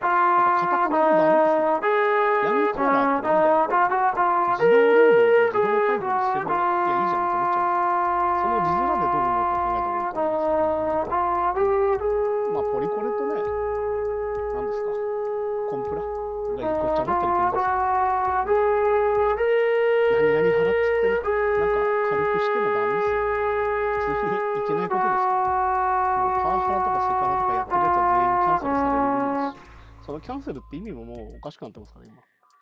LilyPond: \new Staff \with { instrumentName = "trombone" } { \time 4/4 \tempo 4 = 65 f'4 dis'4 gis'4 cis'8 dis'8 | f'16 fis'16 f'8 ais'4 gis'8 fis'8 f'4~ | f'2. dis'4 | f'8 g'8 gis'2.~ |
gis'2 dis'8 f'8 fis'4 | gis'4 ais'2 gis'4~ | gis'2. fis'4~ | fis'2 f'4 cis'4 | }